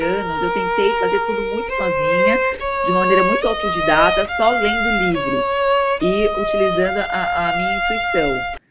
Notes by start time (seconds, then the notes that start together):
0.00 A#4
1.69 C5
2.59 C#5
3.41 D#5
4.27 F5
5.14 C#5
6.00 D#5
6.84 F5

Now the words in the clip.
anos, eu tentei fazer tudo muito sozinha, de uma maneira muito autodidata, só lendo livros e utilizando a, a minha intuição.